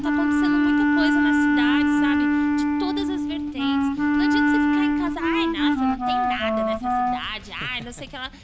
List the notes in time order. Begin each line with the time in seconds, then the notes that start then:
0.00 D4
3.54 C#4
3.95 D4
5.17 E4
5.55 D4
5.75 C4
5.97 B3
6.38 A3
6.79 B3